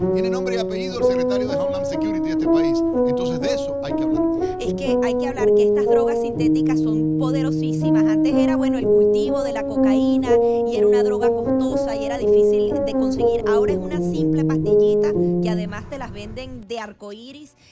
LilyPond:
\new Staff \with { instrumentName = "tuba" } { \time 4/4 \tempo 4 = 123 fis2 b4 cis'4 | dis'4 e'4 b4 cis'4 | dis'8 e'8 fis'8 fis8 b4 gis4 | ais4 dis2. |
dis'4 c'4 gis4 cis'4 | c'4 ais4 gis4 ais8 c'8 | cis'4 gis4 cis'8 c'8 ais8 gis8 | fis8 f8 dis4 gis4 f4 | }